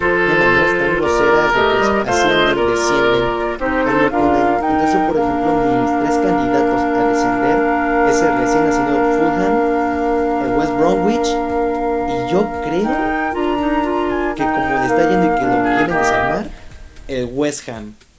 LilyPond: <<
  \new Staff \with { instrumentName = "flute" } { \time 4/4 \tempo 4 = 117 c''2 d''4 dis''4 | f''8 dis''8 d''2 c''4 | f''4 g''4 f''2~ | f''1~ |
f''1~ | f''1~ | f''4 g''4 ais''4. gis''8 | g''4 f''2 dis''4 | }
  \new Staff \with { instrumentName = "oboe" } { \time 4/4 a'2 ais'2 | c''4 ais'2 g'8 a'8 | ais'1~ | ais'1~ |
ais'1~ | ais'1~ | ais'1~ | ais'2~ ais'8 gis'8 g'4 | }
  \new Staff \with { instrumentName = "clarinet" } { \time 4/4 f'2. g'4 | f'2. dis'4 | f'4 dis'4 d'2~ | d'1~ |
d'1~ | d'1~ | d'4 dis'4 f'8 dis'8 f'4 | dis'2 d'4 ais4 | }
  \new Staff \with { instrumentName = "bassoon" } { \time 4/4 f2 ais4 a8 g8 | a4 ais2 c'4 | d'4 dis'4 ais2~ | ais1~ |
ais1~ | ais1~ | ais4 dis'4 d'2 | dis'4 ais4 ais,4 dis4 | }
>>